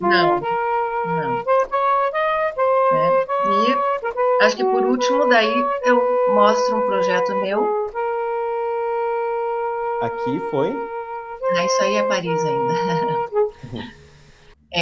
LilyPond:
\new Staff \with { instrumentName = "saxophone" } { \time 4/4 \tempo 4 = 142 f'4 ais'2~ ais'8 c''8 | cis''4 dis''4 c''4.~ c''16 cis''16~ | cis''4. ais'16 b'4 fis'4 b'16~ | b'8. cis''4 b'2~ b'16~ |
b'4.~ b'16 gis'4 ais'4~ ais'16~ | ais'1~ | ais'2. c''4~ | c''4 ais'2~ ais'8 gis'8 | }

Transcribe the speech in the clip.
Não, não. É, e acho que por último, daí eu mostro um projeto meu. Aqui foi? Ah, isso aí é Paris ainda. Uhum.